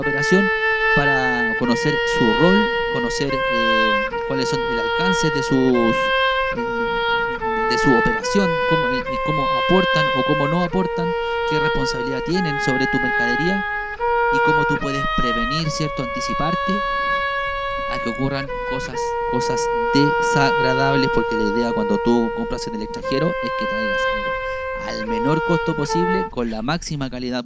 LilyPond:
\new Staff \with { instrumentName = "oboe" } { \time 4/4 \tempo 4 = 73 a'2 ais'2 | c''4 ais'2 c''4 | ais'4 a'4 b'4 c''4~ | c''4 ais'2 gis'4~ |
gis'4 ais'4 dis''4 cis''4~ | cis''2~ cis''8 b'8 ais'4~ | ais'1 | c''2~ c''8 ais'4 a'8 | }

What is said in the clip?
operación para conocer su rol, conocer eh, cuáles son el alcance de sus eh, de, su operación, cómo, eh, cómo aportan o cómo no aportan, qué responsabilidad tienen sobre tu mercadería y cómo tú puedes prevenir, cierto, anticiparte a que ocurran cosas, cosas desagradables, porque la idea cuando tú compras en el extranjero es que traigas algo al menor costo posible, con la máxima calidad